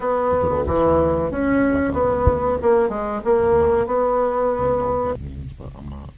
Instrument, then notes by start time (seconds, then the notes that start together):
bassoon
0.00 B3
0.67 E3
1.30 C#4
1.93 B3
2.62 A#3
2.89 G#3
3.24 A#3
3.86 B3